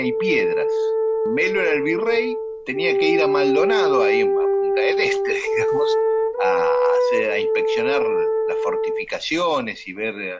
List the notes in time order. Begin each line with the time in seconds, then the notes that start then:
0.00 A4
2.72 G4
5.43 A4
6.33 B4
7.26 A4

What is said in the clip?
y Piedras. Melo era el virrey, tenía que ir a Maldonado, ahí en Punta del Este, digamos, a, hacer, a inspeccionar las fortificaciones y ver,